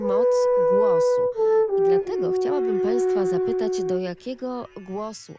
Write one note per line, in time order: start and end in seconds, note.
0.00 1.35 B4
1.35 1.68 A4
1.68 2.03 G4
2.05 4.12 F#4